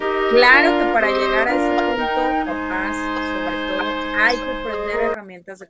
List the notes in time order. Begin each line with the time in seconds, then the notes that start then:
0.00 D#4 G4 A#4 D#5
0.49 D4 F4 F5
0.97 C4 G4 C5 D#5
1.46 D4 F4 A#4 F5
1.95 D#4 G5
2.44 G#3 C5 G#5
4.67 G#4 D#5
4.91 A#3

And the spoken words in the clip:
Claro que para llegar a ese punto, papás, sobre todo, hay que aprender herramientas de